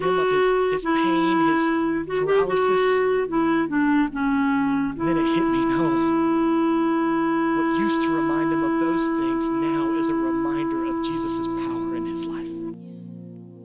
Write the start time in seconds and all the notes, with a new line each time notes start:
0.00 F#4
0.82 E4
2.06 F#4
2.25 G4
2.47 F#4
3.28 E4
3.68 D4
4.12 C#4
4.95 E4